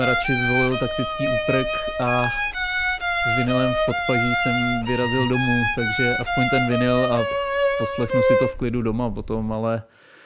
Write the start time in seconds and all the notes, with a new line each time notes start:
0.00 F5
0.23 G5
0.71 D#5
2.06 G#5
2.53 F#5
3.00 F5
3.47 D#5
3.90 F5
4.85 A#5
5.32 G#5
5.77 F#5
6.25 F5
6.70 D#5
7.16 C#5
8.08 C5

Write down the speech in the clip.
radši zvolil taktický úprk a s vinylem v podpaží jsem vyrazil domů, takže aspoň ten vinyl a poslechnu si to v klidu doma potom, ale